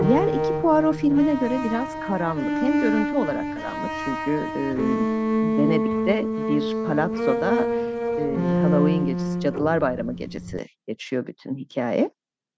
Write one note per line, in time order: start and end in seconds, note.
0.00 1.16 D#3
1.16 2.36 D#4
2.36 3.56 D4
3.57 4.77 D#4
4.77 7.16 A3
7.16 8.35 A#3
8.35 9.55 F3